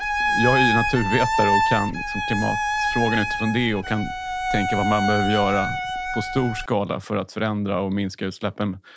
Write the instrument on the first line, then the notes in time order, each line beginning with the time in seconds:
violin
0.00 G#5
0.95 A5
1.94 G#5
3.82 F#5